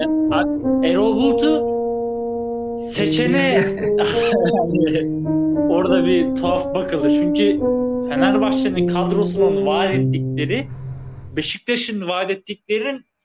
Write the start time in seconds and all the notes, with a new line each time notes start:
0.00 D#4
0.29 D4
0.63 C4
1.20 A#3
2.96 D#3
3.24 F3
3.50 G3
3.80 G#3
4.12 A#3
4.68 D#3
5.24 D#4
5.55 D4
5.86 C4
6.45 C#4
7.00 D4
7.60 B3
8.14 C4
8.75 F3
9.35 G3
9.91 C3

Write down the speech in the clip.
yani Erol Bulut'u seçene yani orada bir tuhaf bakılır. Çünkü Fenerbahçe'nin kadrosunun vaat ettikleri Beşiktaş'ın vaat ettiklerin